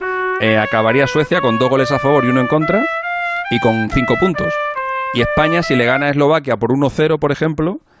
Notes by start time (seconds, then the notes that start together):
0.00 F#4
0.44 C#5
0.86 B4
1.31 C#5
1.76 D5
2.59 E5
3.02 F5
3.44 G5
3.90 E5
4.34 D5
4.75 C5
5.19 D5
5.62 E5
5.83 F5